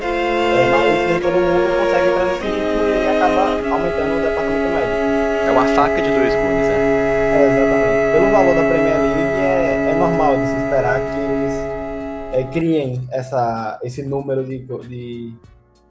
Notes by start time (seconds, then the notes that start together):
0.00 A3 F4 C5 F5
1.20 A#3 A#4 C#5
2.40 C4 D#4 G#4 D#5
3.60 C#4 E5
6.04 C#3